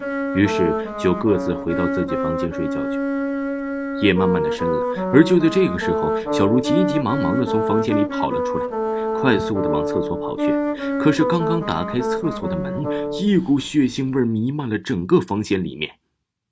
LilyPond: \new Staff \with { instrumentName = "bassoon" } { \time 4/4 \tempo 4 = 145 cis'4 a4 gis4 cis4 | cis'4 c'4 cis'2~ | cis'2 ais4 b4 | fis4 gis4 a4 d4 |
d'4 cis'4 a4 d'8 cis'8 | b4 a2 d4~ | d4 d'4 cis'4 b8 a8 | gis4 a8 gis8 fis4 d4 | }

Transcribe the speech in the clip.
于是就各自回到自己房间睡觉去了。夜慢慢的深了，而就在这个时候，小茹急急忙忙的从房间里跑了出来，快速的往厕所跑去。可是刚刚打开厕所的门，一股血腥味弥漫了整个房间里面。